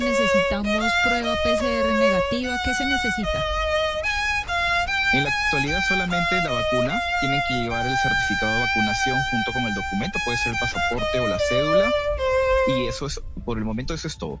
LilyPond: \new Staff \with { instrumentName = "violin" } { \time 4/4 \tempo 4 = 148 cis''4. dis''8 f''4 dis''4 | cis''2 fis''2 | dis''2 gis''4 f''4 | g''4 gis''4 g''4 f''4 |
dis''4 f''2 g''4~ | g''1~ | g''4 gis''4 g''8 f''8 dis''4 | d''2 c''2 | }